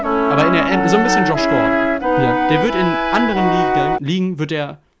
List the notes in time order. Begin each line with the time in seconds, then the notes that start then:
0.00 A3 C#4 E4 C#5
0.35 G#3
0.68 F#3 A4 F#5
1.00 D#4
1.32 C#4 E4 G#4 E5
1.99 B3 D#4 B4 F#5
2.66 E4 G#5
3.33 D#4 F#4 F#5